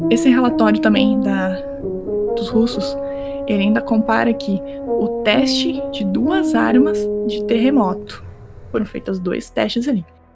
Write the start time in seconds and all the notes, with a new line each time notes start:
0.00 E4
0.46 D#4
0.93 C4
1.36 C#4
1.82 F#3
2.06 G#3
2.27 A#3
2.50 B3
2.73 C#4
4.87 A#3
5.32 C4
5.74 C#4
6.24 D#4
6.66 G#3